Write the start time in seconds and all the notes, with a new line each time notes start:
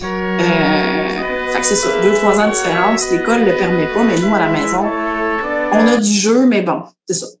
0.00 F#3 F#4 A#4 C#5
1.16 B3 B4 D#5
1.78 A#3 G#4 E5
2.09 G#3
2.39 A#3 F#4 C#5 F#5
2.73 E5
3.00 B3 B4 D#5
3.89 A3
4.21 G#3 E4 E5
4.78 A3 A4 C#5
5.41 B3 D4 D5
5.70 G#4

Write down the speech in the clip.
Euh, fait que c'est ça, deux, trois ans de différence. L'école ne le permet pas, mais nous, à la maison, on a du jeu, mais bon, c'est ça.